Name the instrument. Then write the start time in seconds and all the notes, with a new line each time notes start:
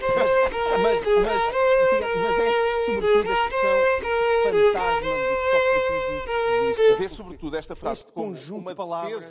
violin
0.00 C5
0.52 A#4
1.04 G#4
1.27 A#4
1.52 C5
2.01 A#4
3.00 G#4
3.25 A#4
3.50 C5
4.03 A#4
4.51 G#4
4.78 A#4
5.02 C5
6.26 A#4
6.76 A4